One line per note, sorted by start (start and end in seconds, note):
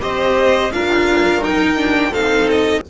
0.00 0.71 C4
0.00 0.71 G4
0.00 0.72 C5
0.00 0.72 D#5
0.71 1.41 D4
0.71 1.41 F4
0.71 2.10 A#4
0.71 1.42 F5
1.41 2.12 D#4
1.41 1.76 D#4
1.41 2.13 G5
1.76 2.12 D4
2.10 2.81 C4
2.10 2.81 D#4
2.10 2.81 A4
2.10 2.48 F5
2.50 2.81 D#5